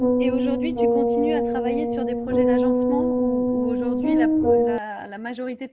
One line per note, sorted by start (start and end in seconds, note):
0.00 0.76 B3
0.76 2.30 A#3
2.30 4.03 B3
4.03 4.42 D#4
4.43 4.78 A#3